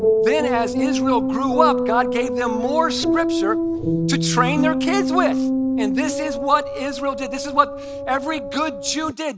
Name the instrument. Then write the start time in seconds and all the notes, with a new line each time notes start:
tuba
0.00 A3
0.38 B3
0.74 C4
1.50 B3
3.03 E4
3.82 E3
4.55 C4
6.05 C#4